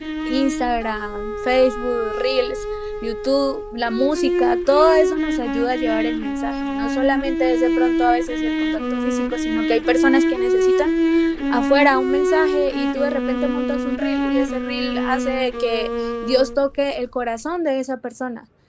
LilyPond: \new Staff \with { instrumentName = "viola" } { \time 4/4 \tempo 4 = 116 dis'4. gis'2~ gis'8~ | gis'2.~ gis'8 fis'8 | f'4 fis'4 dis'8 cis'8 dis'4 | cis'2 e'2 |
dis'4 b4 dis'4 e'4 | fis'4 e'4 cis'4 fis'4~ | fis'8 cis'8 b2 cis'4 | b2 ais2 | }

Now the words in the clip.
Instagram, Facebook, Reels, YouTube, la música, todo eso nos ayuda a llevar el mensaje. No solamente es de pronto a veces el contacto físico, sino que hay personas que necesitan afuera un mensaje y tú de repente montas un reel y ese reel hace que Dios toque el corazón de esa persona.